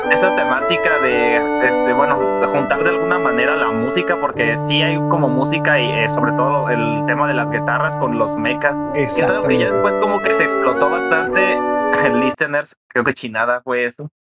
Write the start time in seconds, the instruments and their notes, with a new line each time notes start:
0.00 tuba B3, trombone D4, horn B4, trumpet G5
0.55 tuba C#4, trombone E4, horn A4, trumpet E5
1.08 tuba D4, trombone D4, trumpet F#5
1.62 tuba B3, horn B4
2.15 tuba G3, trumpet E5
2.68 tuba A3, trombone C#4, horn A4
4.32 tuba D3, trombone D4, trumpet F#5
8.04 tuba D4
8.88 tuba C#4
9.12 tuba B3, horn B4
9.44 tuba A3
9.68 tuba G3, trumpet E5
10.21 tuba A3, trombone C#4, horn A4
10.49 horn G4
10.71 tuba A#3, horn F#4, trumpet F#5
11.25 tuba B3, trombone D4
11.32 trumpet D5
11.79 horn G#4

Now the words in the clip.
esa temática de, este, bueno, juntar de alguna manera la música, porque sí hay como música y eh, sobre todo el tema de las guitarras con los mechas, que es algo que ya después como que se explotó bastante en Listeners, creo que Chinada fue eso,